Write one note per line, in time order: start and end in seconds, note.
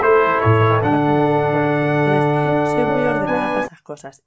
0.00 0.41 A3
0.00 0.81 E4
0.00 3.26 A4
0.00 0.40 C5
0.40 0.82 A2
0.40 0.81 C#5
0.81 2.44 D3
0.81 3.67 D4
0.81 3.26 F#5
2.44 2.85 D4
2.86 3.27 C#4
3.26 3.68 B3
3.26 3.66 B4
3.26 3.66 G#5